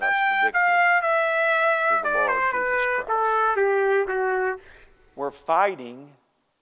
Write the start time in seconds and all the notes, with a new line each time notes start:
0.00 G5
0.53 F5
1.02 E5
2.04 D5
2.27 C5
2.52 B4
3.08 A4
3.56 G4
4.07 F#4